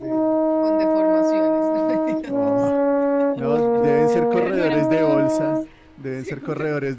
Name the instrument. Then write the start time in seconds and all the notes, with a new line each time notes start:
horn
0.00 D#4
2.24 C#4
3.37 A#3
4.52 D#4